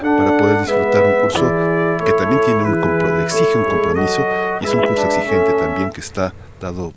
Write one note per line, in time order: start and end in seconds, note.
0.00 0.65 D4
0.00 0.66 D4
0.00 0.66 A4
0.00 0.67 F#5
0.65 1.31 G#3
0.65 1.31 B3
0.65 1.33 B4
0.65 1.33 E5
1.33 1.99 E3
1.33 3.96 E4
1.33 1.99 G#4
1.33 1.99 D5
1.99 2.64 A3
1.99 2.63 A4
1.99 2.64 C#5
2.63 3.30 E3
2.63 3.29 G#4
2.63 3.30 B4
3.30 3.65 A3
3.30 4.62 A4
3.30 3.94 C#5
3.66 3.97 G#3
3.94 4.62 F#3
3.94 4.62 F#4
3.94 4.60 D#5
4.62 5.27 G#3
4.62 4.95 E4
4.62 5.26 B4
4.62 5.95 E5
4.95 5.24 D4
5.24 5.93 A3
5.24 5.90 C#4
5.24 5.92 A4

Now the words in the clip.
para poder disfrutar un curso que también tiene un exige un compromiso y es un curso exigente también que está dado